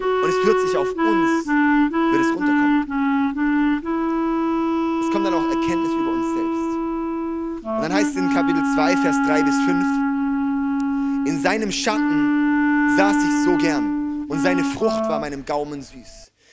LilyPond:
\new Staff \with { instrumentName = "clarinet" } { \time 4/4 \tempo 4 = 126 fis'2 e'4 d'4 | e'4 d'4 cis'4 d'4 | e'1~ | e'1 |
a8 d'8 cis'2.~ | cis'1~ | cis'4 d'2.~ | d'2 cis'4 a4 | }